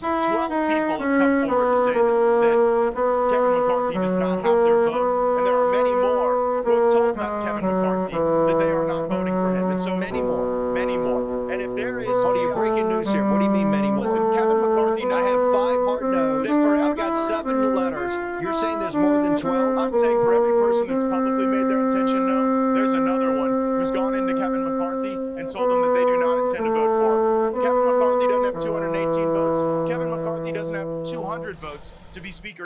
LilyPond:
\new Staff \with { instrumentName = "bassoon" } { \time 4/4 \tempo 4 = 61 e'8 dis'8 cis'8 b8 ais4 b4 | fis8 ais8 b4.~ b16 ais8 gis8 fis16~ | fis16 e4 fis4 b,4.~ b,16~ | b,16 b8 a8 g4 a4 b8.~ |
b16 c'8 d'8 e'8 c'8 f'8 e'8 d'8 c'16~ | c'16 ais4 c'2~ c'8.~ | c'2 b4 a4 | b4 e2. | }